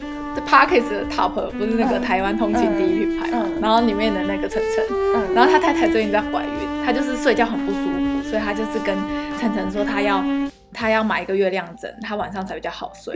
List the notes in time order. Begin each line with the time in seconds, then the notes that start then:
0.00 D4
1.51 B3
2.25 E4
3.74 D4
4.50 A4
4.88 G4
5.24 F#4
5.62 E4
6.00 D4
7.51 C#4
8.23 D4
9.74 C#4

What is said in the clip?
这 Parkes 的 Top 不是那个台湾通勤第一品牌嘛？嗯嗯、然后里面的那个晨晨，嗯，然后他太太最近在怀孕，她就是睡觉很不舒服，所以她就是跟晨晨说她要她要买一个月亮枕，她晚上才比较好睡。